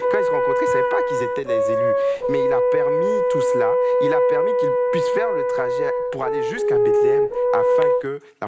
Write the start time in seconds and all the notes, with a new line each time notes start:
0.00 B4
1.45 C#5
2.20 B4
6.22 A4
6.56 G#4
7.30 B4